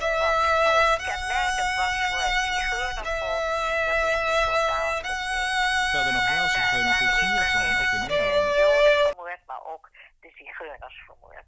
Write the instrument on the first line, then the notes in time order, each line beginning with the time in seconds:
violin
0.00 E5
0.98 F#5
3.04 E5
5.03 F#5
8.09 D5